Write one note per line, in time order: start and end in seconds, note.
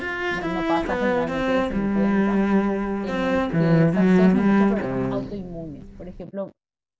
0.00 0.42 F4
0.42 0.84 E4
0.86 1.27 B3
1.27 1.70 C4
1.72 3.07 G3
3.07 3.50 C4
3.52 3.92 E3
3.92 4.35 F#3
4.35 4.77 G3
4.82 5.24 C3